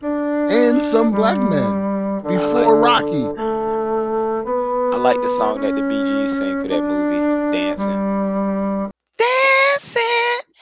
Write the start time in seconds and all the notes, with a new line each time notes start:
0.01 D4
1.11 G3
2.22 D3
3.36 A3
4.44 B3
5.54 C#4
6.69 D4
7.77 G3